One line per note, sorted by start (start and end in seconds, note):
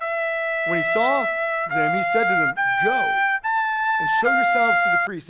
0.00 1.69 E5
1.70 2.54 F5
2.55 3.40 G5
3.43 4.24 A5
4.24 5.07 F5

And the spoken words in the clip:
When he saw them, he said to them, Go and show yourselves to the priests.